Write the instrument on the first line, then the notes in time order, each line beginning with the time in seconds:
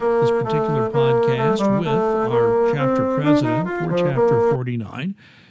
bassoon
0.00 A#3
0.44 A3
0.92 A#3
1.36 A3
1.57 G3
1.84 A3
2.30 A#3
2.77 C4
3.22 D4
3.42 D#4
3.65 F4
3.89 F3
4.14 A#3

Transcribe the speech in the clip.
this particular podcast with our chapter president for Chapter 49,